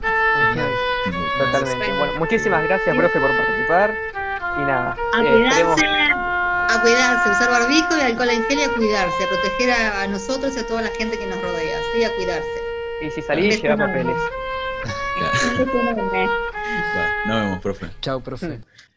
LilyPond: \new Staff \with { instrumentName = "oboe" } { \time 4/4 \tempo 4 = 109 a'4 b'4 cis''4 b'4 | a'2.~ a'8 g'8 | f'4 ais'4 a'8 g'8 f'4~ | f'2. a'8 ais'8 |
c''2 ais'2~ | ais'1~ | ais'4 gis'8 ais'8 c''4 cis''4~ | cis''8 c''8 ais'4 gis'2 | }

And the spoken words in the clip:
Genial. Totalmente. Bueno, muchísimas gracias, profe, por participar. Y nada. A eh, cuidarse, a cuidarse, usar barbijo y alcohol en gel y a cuidarse, a proteger a, nosotros y a toda la gente que nos rodea, ¿sí? A cuidarse. Y si salís, lleva papeles. bueno, nos vemos, profe. Chao, profe.